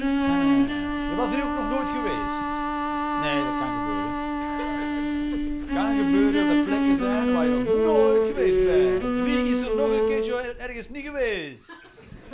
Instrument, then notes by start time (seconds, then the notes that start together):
viola
0.00 C#4
0.67 D4
5.68 C#4
6.32 D4
6.67 C#4
6.98 B3
7.65 A3
8.37 F#3
9.01 B3
9.67 A3